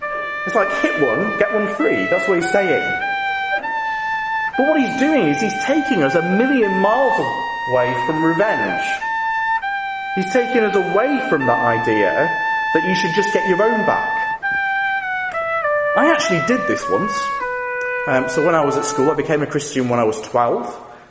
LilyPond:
\new Staff \with { instrumentName = "trumpet" } { \time 4/4 \tempo 4 = 100 d''2. e''4 | fis''4 g''4 a''4. g''8~ | g''2. a''4 | ais''2 a''8 g''8 a''4 |
g''2. a''4~ | a''1 | g''4 fis''8 e''8 d''4 e''8 d''8 | cis''4 b'2 a'4 | }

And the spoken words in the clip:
It's like hit one, get one free. That's what he's saying. But what he's doing is he's taking us a million miles away from revenge. He's taking us away from that idea that you should just get your own back. I actually did this once. Um, so when I was at school, I became a Christian when I was 12.